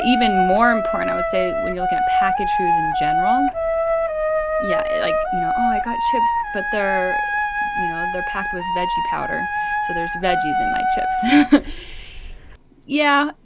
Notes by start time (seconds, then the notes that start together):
0.00 F#5
0.59 E5
1.76 F#5
2.34 G#5
2.92 F#5
3.53 E5
4.07 D#5
5.24 F#5
5.84 A#5
6.42 G#5
8.58 A#5
9.19 G#5
10.20 F#5